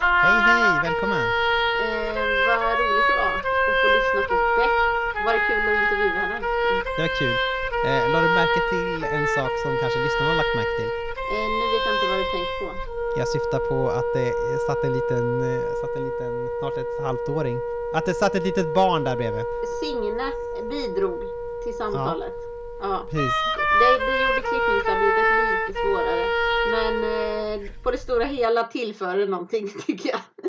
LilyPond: \new Staff \with { instrumentName = "oboe" } { \time 4/4 \tempo 4 = 70 f'4 ais'4. c''8 cis''4 | c''4 ais'4 gis'4. ais'8 | c''4 ais'4. a'8 ais'4~ | ais'4 c''2 ais'4~ |
ais'1~ | ais'1~ | ais'2. dis''8 d''8 | c''8 ais'8 a'4 ais'2 | }